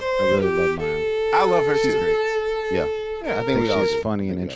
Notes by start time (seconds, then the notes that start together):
0.00 C5
0.39 G4
0.79 A4
3.25 A#4